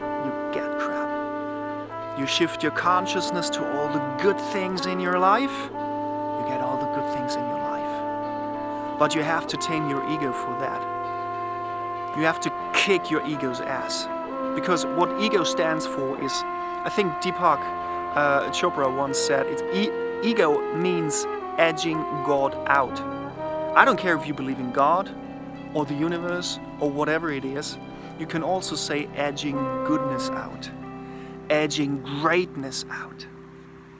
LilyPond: \new Staff \with { instrumentName = "trombone" } { \time 4/4 \tempo 4 = 63 d'2 e'4 d'4~ | d'4 cis'4 d'2~ | d'2 f'2~ | f'2 e'4 c'4~ |
c'4 f'2. | ais'4. gis'4 fis'8 f'8 dis'8 | cis'8 dis'4 cis'2~ cis'8~ | cis'2. c'4 | }